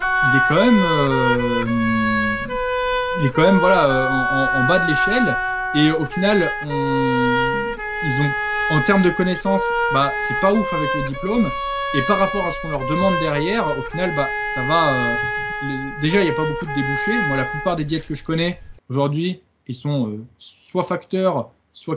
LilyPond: \new Staff \with { instrumentName = "oboe" } { \time 4/4 \tempo 4 = 108 fis'4 b'4 ais'8 b'8 cis''4~ | cis''8 b'4. ais'4 fis'4~ | fis'2. gis'4 | ais'2 gis'2~ |
gis'4 ais'4 gis'4 c''4 | cis''2. c''4 | ais'4 gis'2.~ | gis'4 ais'4 gis'2 | }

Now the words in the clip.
il est quand même, il est quand même voilà, en bas de l'échelle. Et au final, ils ont, en termes de connaissances, bah, c'est pas ouf avec le diplôme. Et par rapport à ce qu'on leur demande derrière, au final, bah, ça va. Euh, déjà, il n'y a pas beaucoup de débouchés. Moi, la plupart des diètes que je connais aujourd'hui, ils sont euh, soit facteurs, soit